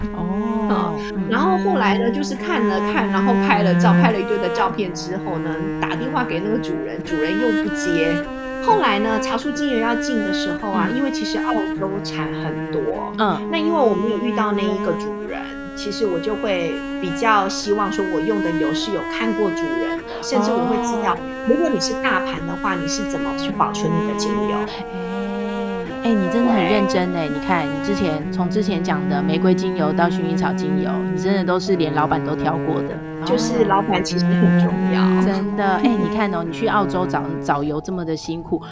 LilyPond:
\new Staff \with { instrumentName = "cello" } { \time 4/4 \tempo 4 = 51 gis4 g4 gis8 g8 f8 ais8 | dis2 dis'8 d'8 c'4 | d'4 dis'4 dis4 gis4~ | gis4 cis'2 dis'4 |
e'4 ais4 c'4 cis'4 | gis4 ais4 c'4 cis'4 | fis2. cis4 | dis4 f8 fis8 gis4 cis4 | }